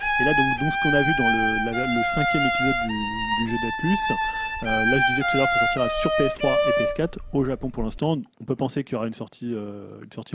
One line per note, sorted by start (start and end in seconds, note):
0.00 0.57 G#5
0.57 1.72 G5
1.72 2.88 F5
2.88 3.46 A#5
3.47 4.63 A5
4.65 5.20 G5
5.20 5.76 F5
5.76 6.35 D#5
6.39 6.98 D5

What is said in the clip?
Et là, donc, donc ce qu'on a vu dans le, la- le cinquième épisode du, du jeu d'Atlus, euh, là je disais tout à l'heure, ça sortira sur PS3 et PS4. Au Japon pour l'instant, on peut penser qu'il y aura une sortie, euh, une sortie